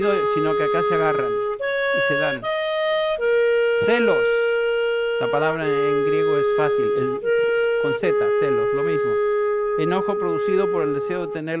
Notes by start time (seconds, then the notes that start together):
0.00 G#4
1.59 C#5
2.42 D#5
3.18 A#4
5.61 G#4
7.21 A#4
8.00 G#4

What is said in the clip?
dos, sino que acá se agarran y se dan. Celos, la palabra en griego es fácil, con Z, celos, lo mismo. Enojo producido por el deseo de tener